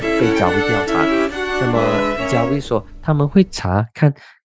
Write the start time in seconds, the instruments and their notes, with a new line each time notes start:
0.00 cello C#4, viola E4, violin A4 E5
0.22 violin F#5
0.34 violin G5
0.44 cello D4, viola D4, violin F#5
0.86 cello C#4, viola E4, violin E5
1.09 violin G4
1.29 cello D4, viola D4, violin F#4 F#5
1.73 cello G#3, violin B4 E5
2.15 cello A#3, viola C#4, violin C#5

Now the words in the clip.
被加威调查。那么加威说他们会查看